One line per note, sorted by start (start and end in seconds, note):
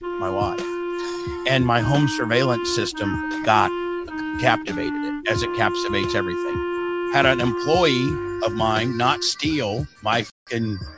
0.01 1.75 F4
1.75 2.32 D#4
2.32 2.90 F4
2.91 3.49 D#4
3.49 4.06 F4
4.06 4.64 D#4
4.66 5.22 D4
5.22 9.30 F4